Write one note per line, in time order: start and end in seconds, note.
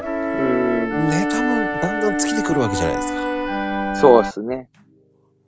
0.00 0.86 C#4
0.00 0.86 E4
0.00 2.60 A4
0.00 0.86 E5
0.86 4.29 D4
0.86 2.61 D4
0.86 3.46 F#5
2.60 3.47 B3
2.60 4.31 B4
3.46 4.31 G3
3.46 4.31 G5